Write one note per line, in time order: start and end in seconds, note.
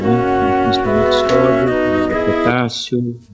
0.00 0.85 A#3
0.00 0.84 C#4
0.00 2.10 F#4
0.00 0.85 F#5
0.84 1.27 G#3
0.84 1.26 B3
0.84 1.66 E5
1.26 1.69 A#3
1.26 1.67 C#4
1.66 2.51 B3
1.66 2.10 D#4
1.66 2.51 D#5
2.10 2.51 E4
2.10 2.51 G#4